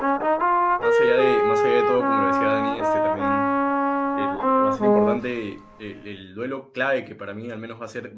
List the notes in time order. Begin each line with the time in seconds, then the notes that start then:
0.00 C#4
0.21 D#4
0.39 F4
0.82 A#4
1.18 G#4
1.98 C#4
2.79 D#4
3.18 C#4
4.41 C4
4.78 G#3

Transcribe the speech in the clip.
Más allá de, más allá de todo, como lo decía Dani, este, también va a ser importante el, duelo clave que para mí al menos va a ser,